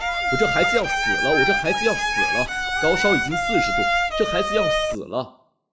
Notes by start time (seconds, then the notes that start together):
0.00 F5
0.83 G5
1.64 G#5
2.47 F#5
3.30 F5
4.10 D#5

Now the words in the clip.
我这孩子要死了，我这孩子要死了，高烧已经四十度，这孩子要死了，